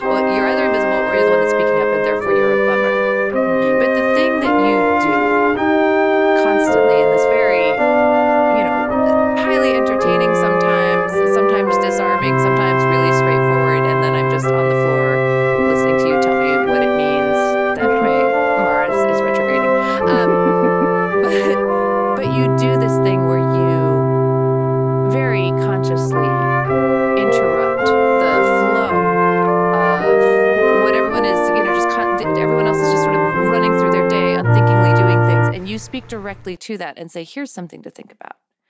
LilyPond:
<<
  \new Staff \with { instrumentName = "trumpet" } { \time 4/4 \tempo 4 = 54 c''2 d''4 dis''4 | f''4 g''4 f''2 | dis''4 d''4. c''4.~ | c''4 e''4. f''8 g''4 |
f''4 e''4 d''2 | c''2.~ c''8 d''8 | e''4 f''4 c''8 d''8 dis''4 | d''4 c''2 ais'4 | }
  \new Staff \with { instrumentName = "horn" } { \time 4/4 g'4 c''4 b'4 c''4 | ais'8 gis'8 g'4 c''4 d''4~ | d''8 c''4. b'4 g'4~ | g'4 c''2 d''4 |
c''2. b'4 | g'1 | c''4. ais'8 a'4 g'4 | f'4 g'4 a'4 f'4 | }
  \new Staff \with { instrumentName = "trombone" } { \time 4/4 dis'2 g'2 | f'4 dis'2 d'4 | dis'8 g'8 gis'4 g'8 f'8 e'4~ | e'4 g'2. |
c'8 d'8 e'8 c'8 a'4 g'8 f'8 | e'2.~ e'8 f'8 | g'4 c'4 f'4 ais8 c'8 | d'8 f'8 dis'8 d'8 c'4 d'4 | }
  \new Staff \with { instrumentName = "tuba" } { \time 4/4 c'4 gis4 g4 c'4 | d'4 dis'4 a4 b4 | c'4 f4 g4 c4~ | c2 c'4 b4 |
a4 g4 f4 g4 | c1 | c'8 ais8 a8 g8 f4 g8 a8 | ais4 dis4 f4 ais,4 | }
>>